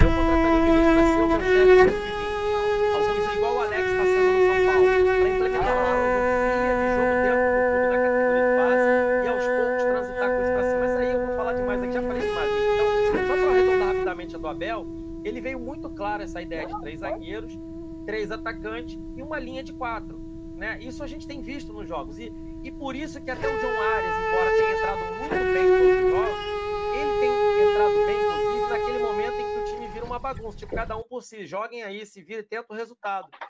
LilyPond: \new Staff \with { instrumentName = "cello" } { \time 4/4 \tempo 4 = 64 e'4. fis'8 gis'2 | fis'2 b2~ | b1~ | b4 gis'4 fis'4 e'4~ |
e'1~ | e'1~ | e'4 a'2 fis'4 | gis'1 | }